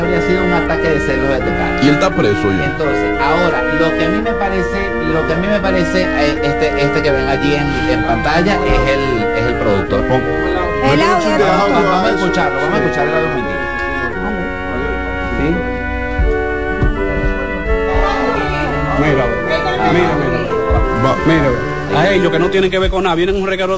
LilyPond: <<
  \new Staff \with { instrumentName = "trumpet" } { \time 4/4 \tempo 4 = 85 f''4 dis''4 f''4 fis''4 | f''4 dis''4 d''2 | dis''4 f''4 g''2 | f''2 dis''2 |
f''4 fis''4 gis''2 | fis''1 | e''2 fis''8 e''8 d''4 | e''8 d''8 c''2 b'4 | }
  \new Staff \with { instrumentName = "trumpet" } { \time 4/4 ais'2 gis'4 fis'4 | b'8 ais'4 gis'8 ais'2~ | ais'8 a'8 ais'2~ ais'8 c''16 d''16 | c''4 ais'8 gis'8 g'4 c''4 |
cis''8 b'8 ais'4 dis''4 cis''4 | ais'2 b'4 fis'4 | b'4 a'2 b'8 a'8 | g'8 fis'8 e'4 a'8 fis'8 g'4 | }
  \new Staff \with { instrumentName = "cello" } { \time 4/4 d'4 dis'4 d'4 dis'4~ | dis'8 d'8 dis'4 f'2 | dis'4 d'4 dis'2~ | dis'4 d'4 dis'4 gis'4~ |
gis'4 fis'2 f'4 | cis'2 d'2~ | d'4 cis'4 d'8 cis'8 b4~ | b4 c'4 d'2 | }
  \new Staff \with { instrumentName = "tuba" } { \time 4/4 gis4 g4 f4 dis4 | gis8 ais8 b4 ais2 | c'4 ais8 gis8 g8 f8 dis4 | gis4 ais4 c'8 ais8 gis4 |
cis'8 d'8 dis'8 cis'8 b4 cis'4 | fis2 b4 a4 | g4 a4 d4 g8 fis8 | e4 a8 g8 fis8 d8 g4 | }
>>